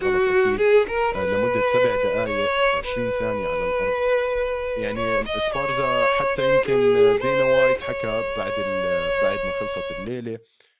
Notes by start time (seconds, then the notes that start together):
0.01 F#4
0.57 G#4
0.87 A#4
1.13 B4
2.26 C#5
2.83 B4
4.95 C#5
5.25 D#5
5.52 C#5
6.36 C5
6.66 G#4
7.20 C5
7.80 C#5